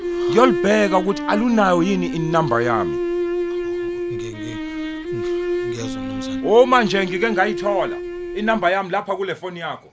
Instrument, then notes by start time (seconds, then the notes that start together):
viola
0.00 F4
0.70 D#4
1.09 D4
1.47 C4
2.16 F4
4.33 D#4
5.04 F4
5.78 C4
6.51 F4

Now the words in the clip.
Ngiyolibheka ukuthi alunayo yini inamba yami. ngi ngi ngi- ngiyezwa mnumzane Uma nje ngike ngayithola inamba yami lapha kule phone yakho.